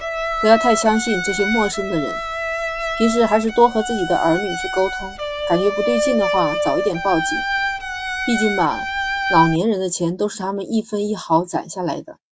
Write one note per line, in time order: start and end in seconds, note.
0.00 0.85 E5
0.85 1.72 F#5
1.72 3.46 E5
3.48 5.18 F#5
5.18 6.92 D5
6.94 7.79 G5
7.79 8.66 F#5
8.70 9.56 G5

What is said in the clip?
不要太相信这些陌生的人。平时还是多和自己的儿女去沟通，感觉不对劲的话，早一点报警。毕竟吧，老年人的钱都是他们一分一毫攒下来的，